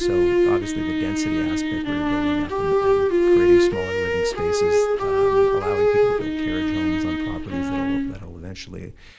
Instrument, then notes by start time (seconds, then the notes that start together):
viola
0.00 F4
0.61 D#4
1.84 D4
2.49 G4
3.10 F4
3.72 A#4
4.35 G#4
4.99 G4
5.61 G#4
6.18 D#4
7.50 C#4